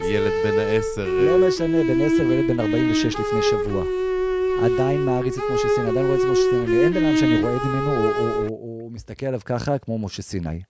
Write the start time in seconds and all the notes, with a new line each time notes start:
0.00 A4
1.04 F#4
1.57 E4
2.58 D#4
3.14 G#4
3.69 F#4
5.37 G#4
5.86 F#4
6.66 F4
6.92 D#4
7.42 G#4